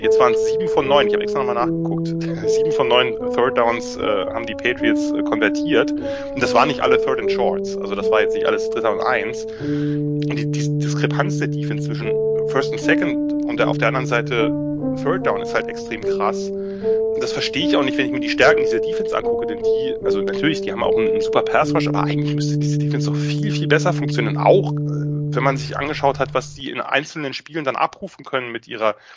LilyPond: \new Staff \with { instrumentName = "tuba" } { \time 4/4 \tempo 4 = 75 a4 gis4 e4 a4 | b4 cis'4 d'4. cis'8 | b8 a8 g4 a2 | d2. a4 |
d'4 d4 d'8 c'8 ais4 | g4 a4 d'4 a4 | ais8 a8 g4 a4 d4~ | d1 | }